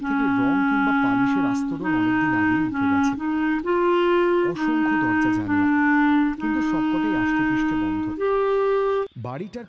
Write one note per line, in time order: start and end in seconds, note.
0.00 1.80 C#4
1.80 2.70 D#4
2.70 3.15 C#4
3.15 3.61 D#4
3.63 4.54 F4
4.54 5.44 D#4
5.44 6.35 D4
6.37 8.17 D#4
8.17 9.07 G4